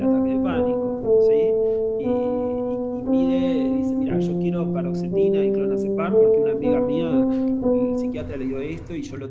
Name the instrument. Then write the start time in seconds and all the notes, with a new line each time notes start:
tuba
0.00 C4
0.51 B3
1.03 A3
2.03 B3
3.06 C4
4.10 F3
5.11 G3
6.10 A3
6.62 B3
7.10 C4
7.62 B3